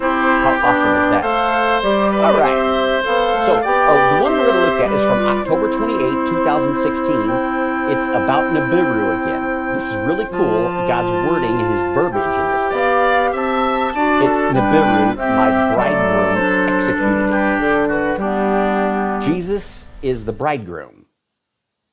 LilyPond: <<
  \new Staff \with { instrumentName = "flute" } { \time 4/4 \tempo 4 = 99 c''4 d''4 f''4 d''4 | e''4 f''4 g''4 e''4 | d''4 c''2. | g''1~ |
g''4 a''2. | g''4 f''4 a''2 | g''4 e''4 d''4 c''4 | b'4 a'8 b'8 g'2 | }
  \new Staff \with { instrumentName = "oboe" } { \time 4/4 g'2 c''4. b'8 | c''2 d''4 c''4 | b'4 c''2.~ | c''1~ |
c''1~ | c''4 d''4 e''4 d''8 a'8 | b'4 g'4 a'2~ | a'8 g'4 fis'8 d'2 | }
  \new Staff \with { instrumentName = "clarinet" } { \time 4/4 e'4 d'4 a'4 g'4~ | g'4 a'4 g'2~ | g'8 f'8 e'2.~ | e'1~ |
e'4 f'2. | g'2. fis'4 | d'4 c'4 a4 d'4~ | d'2 b2 | }
  \new Staff \with { instrumentName = "bassoon" } { \time 4/4 c'4 b4 a4 g4 | c'4 b8 a8 b4 c'4 | g4 c'2.~ | c'1~ |
c'4 f2 f'4 | e'4 b4 c'4 d'4 | g4 c'4 fis2 | g4 d4 g2 | }
>>